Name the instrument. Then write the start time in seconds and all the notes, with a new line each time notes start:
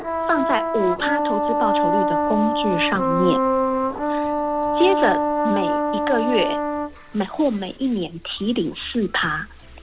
trombone
0.00 E4
1.00 D4
2.96 C4
3.97 D4